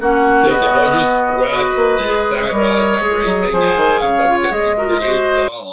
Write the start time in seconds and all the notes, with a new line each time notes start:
0.00 A#3 C#4 F#4 F#5
0.49 B3 D#5
1.50 F#4 B4
1.76 A#3
1.99 G#3 G#4
2.47 G3 A#4 C#5
3.00 G#3 G#4
3.25 F#3
3.51 F3 C5 G#5
3.76 D#3
4.00 C#3 C#5 F5
4.27 F4
4.42 F#5
4.50 G#3 G#4 D#5
4.77 F#4 A#4
4.87 F4
5.00 F#4 C5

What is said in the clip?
Puis c'est pas juste squat, tu descends genre avec un bracing en bas de 90 degrés, puis